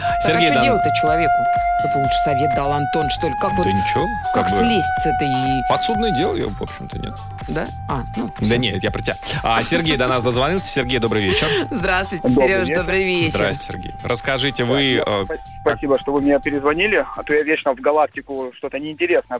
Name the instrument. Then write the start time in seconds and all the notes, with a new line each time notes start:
flute
0.00 F5
2.63 F#5
3.16 G#5
4.21 F#5
6.32 G5